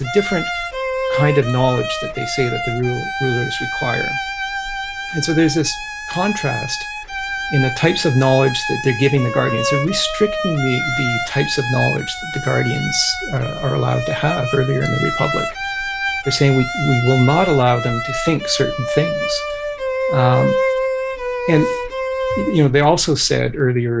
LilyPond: \new Staff \with { instrumentName = "violin" } { \time 4/4 \tempo 4 = 85 f''4 c''4 dis''4 f''4 | g''1 | gis''2 g''4 gis''4~ | gis''4 cis''4 dis''4 f''4 |
gis''4 fis''2 dis''4~ | dis''4 e''4 g''4 f''4~ | f''4 e''4 d''2 | c''2 b'4 c''4 | }